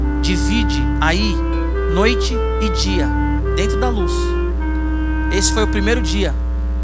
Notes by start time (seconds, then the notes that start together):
0.00 D4
1.17 E4
1.71 G4
2.28 A4
2.84 D4
3.41 G4
3.95 F4
4.57 D#4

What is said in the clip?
"Divide aí noite e dia dentro da luz". Esse foi o primeiro dia.